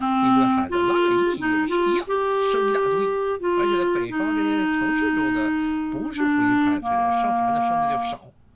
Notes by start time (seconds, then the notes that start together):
0.00 C4
0.68 F4
1.38 D#4
1.68 F4
2.07 G4
3.40 F4
4.08 D#4
6.14 D4
6.81 A#3